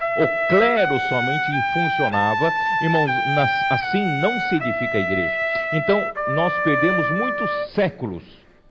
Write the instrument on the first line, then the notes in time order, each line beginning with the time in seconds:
trumpet
0.00 E5
0.76 F#5
1.52 G5
2.11 A5
3.06 G5
3.82 F#5
4.60 E5
6.15 D5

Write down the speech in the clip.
o clero somente funcionava, irmãos, assim não se edifica a igreja. Então, nós perdemos muitos séculos